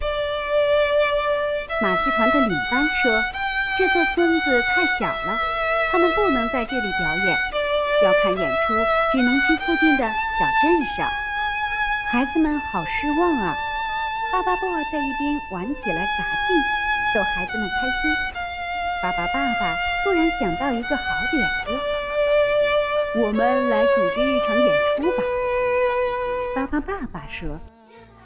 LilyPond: \new Staff \with { instrumentName = "violin" } { \time 4/4 \tempo 4 = 72 d''2 e''4 fis''4 | g''4 fis''4 e''2 | fis''4 d''4 e''4 fis''8 g''8 | a''4 gis''2 a''4~ |
a''2. gis''4~ | gis''4 fis''4 f''2~ | f''4 fis''4 d''2 | cis''4 d''4 b'2 | }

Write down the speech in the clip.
马戏团的领班说：“这座村子太小了，他们不能在这里表演，要看演出只能去附近的小镇上。”孩子们好失望啊！巴巴布尔在一边玩起了杂技，逗孩子们开心。巴巴爸爸突然想到一个好点子：“我们来组织一场演出吧。”巴巴爸爸说